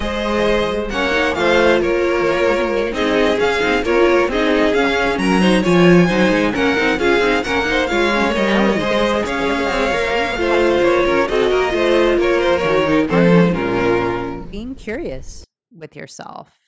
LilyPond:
<<
  \new Staff \with { instrumentName = "violin" } { \time 4/4 \tempo 4 = 133 dis''2 fis''4 f''4 | cis''2~ cis''8 dis''4 f''8~ | f''8 cis''4 dis''4 f''4 ais''8~ | ais''8 gis''2 fis''4 f''8~ |
f''8 fis''4 f''4 dis''4.~ | dis''8 f''2.~ f''8 | cis''4 dis''2 cis''8 c''8 | cis''4 c''4 ais'2 | }
  \new Staff \with { instrumentName = "violin" } { \time 4/4 c''2 cis''4 c''4 | ais'2~ ais'8 gis'4.~ | gis'8 ais'4 gis'2 ais'8 | c''8 cis''4 c''4 ais'4 gis'8~ |
gis'8 ais'8 c''8 cis''2 c''8~ | c''8 cis''2~ cis''8 c''4~ | c''8 ais'8 a'8 ais'8 c''4 ais'4~ | ais'4 a'4 f'2 | }
  \new Staff \with { instrumentName = "viola" } { \time 4/4 gis'2 cis'8 dis'8 f'4~ | f'2~ f'8 dis'4 cis'8 | dis'8 f'4 dis'4 cis'4. | dis'8 f'4 dis'4 cis'8 dis'8 f'8 |
dis'8 cis'8 dis'8 f'8 cis'8 ais'4 gis'8~ | gis'2 ais'4 f'4~ | f'4 fis'4 f'2 | fis'8 dis'8 c'8 cis'16 dis'16 cis'2 | }
  \new Staff \with { instrumentName = "cello" } { \time 4/4 gis2 ais4 a4 | ais2~ ais8 c'4 cis'8 | c'8 ais4 c'4 cis'4 fis8~ | fis8 f4 fis8 gis8 ais8 c'8 cis'8 |
c'8 ais4 gis4 g4 gis8~ | gis8 cis'4 c'8 ais4 a4 | ais8 cis'8 c'8 ais8 a4 ais4 | dis4 f4 ais,2 | }
>>